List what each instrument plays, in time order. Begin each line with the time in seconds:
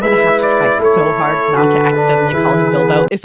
0.00 tuba G#3, trombone E4, horn B4, trumpet E5
0.42 trumpet D5
0.78 tuba A3, horn A4, trumpet C#5
1.53 tuba D3, trombone F#4, trumpet B4
1.95 trombone D4
2.31 tuba E3, trombone E4, horn G#4
2.71 trombone B3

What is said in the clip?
going to have to try so hard not to accidentally call him Bilbo. If